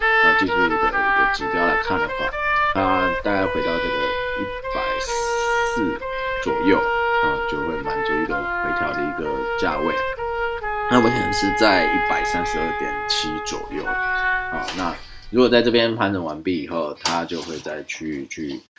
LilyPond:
\new Staff \with { instrumentName = "oboe" } { \time 4/4 \tempo 4 = 130 a'4 ais'8 a'8 g'4 a'4 | ais'8 c''8 d''4 c''4 b'4~ | b'2 c''4 ais'4~ | ais'4 c''4 ais'2~ |
ais'4 a'4 f'2 | ais'4 c''4 ais'4 gis'4~ | gis'1~ | gis'2 fis'2 | }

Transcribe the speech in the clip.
呃技术的一个指标来看的话，它大概回到这个一百四左右啊，就会满足一个回调的一个价位。那目前是在一百三十二点七左右了。好，那如果在这边盘整完毕以后，它就会再去去